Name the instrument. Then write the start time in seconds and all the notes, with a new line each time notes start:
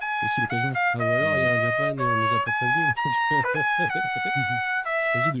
trumpet
0.00 G#5
0.49 F#5
0.74 F5
0.99 D#5
1.98 C#5
2.45 G#5
2.96 A#5
3.43 B4
3.54 G#5
3.89 F#5
4.85 E5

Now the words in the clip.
c'est aussi l'occasion, Ah, ou alors, il y a Euh. un Japan et on nous a pas prévenu. Parce que... peut-être, peut-être. Il s'agit de